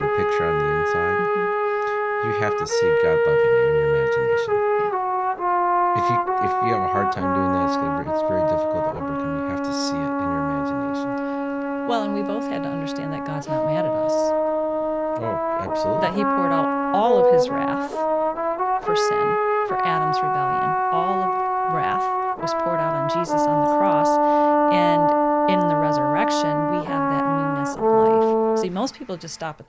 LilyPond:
\new Staff \with { instrumentName = "trombone" } { \time 4/4 \tempo 4 = 67 gis'2. ais'4~ | ais'4 gis'8 fis'8 f'4 fis'4 | cis'4 dis'4 cis'2~ | cis'2. dis'4~ |
dis'4 e'8 dis'8 cis'4 b8 cis'8 | dis'8 e'16 fis'16 gis'4 fis'2~ | fis'4 e'4 d'2~ | d'2 cis'4 a4 | }